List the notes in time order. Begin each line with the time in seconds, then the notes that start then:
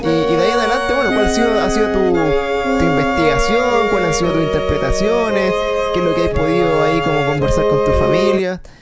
0.00 A#3 A#4 C#5 F#5
1.04 C4 G#4 D#5
2.12 C#4 C#5 F5
2.63 C4
3.16 A#3 A#4
3.69 G#3
4.23 F#3 D#5
5.27 G#3 G#4 C5
6.31 C#3 C#5 F5
7.39 G#3 C5 D#5
7.90 F#4